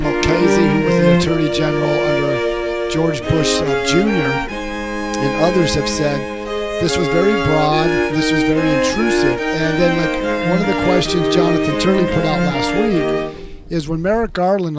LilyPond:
<<
  \new Staff \with { instrumentName = "violin" } { \time 4/4 \tempo 4 = 144 ais'2 c''4 d''4~ | d''2.~ d''8. dis''16~ | dis''8. f''4 g''4 gis''4~ gis''16~ | gis''2.~ gis''8 dis''8~ |
dis''8 f''2 gis''4 g''8~ | g''8 gis''2 g''4.~ | g''8 f''2 dis''4.~ | dis''4 f''2 dis''4 | }
  \new Staff \with { instrumentName = "violin" } { \time 4/4 f'4 g'8 ais'4 c''8 ais'4~ | ais'2.~ ais'8. gis'16~ | gis'4.~ gis'16 ais'4 c''4~ c''16~ | c''1~ |
c''8 cis''2 ais'4.~ | ais'8 c''4 ais'2 c''8~ | c''4. ais'8 gis'8 g'4. | c''2 ais'8 gis'8 g'4 | }
  \new Staff \with { instrumentName = "viola" } { \time 4/4 d'2 f'2~ | f'2.~ f'8. dis'16~ | dis'8. cis'2 dis'4~ dis'16~ | dis'2.~ dis'8 gis'8~ |
gis'2~ gis'8 f'4 dis'8~ | dis'4. f'4 dis'4.~ | dis'4. d'4 dis'4.~ | dis'2 d'4 ais4 | }
  \new Staff \with { instrumentName = "cello" } { \time 4/4 ais8 a8 g4 f4 ais4~ | ais2.~ ais8. c'16~ | c'8. cis'4 ais4 gis4~ gis16~ | gis1~ |
gis8 cis'2 d'4 dis'8~ | dis'8 c'4 d'4 dis'8 d'8 c'8 | ais8 gis8 f8 ais4 dis4. | gis8 g8 gis8 f8 ais4 dis4 | }
>>